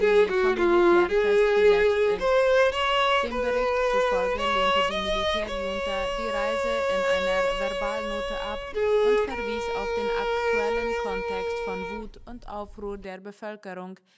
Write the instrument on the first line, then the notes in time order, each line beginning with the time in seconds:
violin
0.00 G#4
0.29 F#4
0.57 F4
1.08 G#4
2.19 C5
2.72 C#5
3.30 B4
4.38 C#5
4.90 D#5
5.47 C#5
8.73 G#4
9.30 A#4